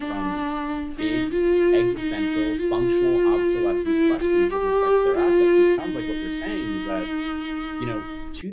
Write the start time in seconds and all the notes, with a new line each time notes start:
0.00 D4
0.98 D#4
1.31 F4
1.96 D#4
2.58 F4
3.85 E4
4.20 F4
4.50 G4
5.15 F4
5.78 D#4